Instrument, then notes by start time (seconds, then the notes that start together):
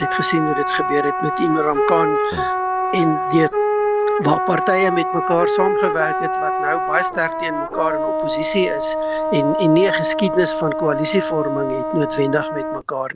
trombone
0.00 F#4
1.74 G#4
2.35 F#4
3.51 G#4
4.23 F#4
5.38 G#4
5.97 F#4
7.13 E4
7.72 D#4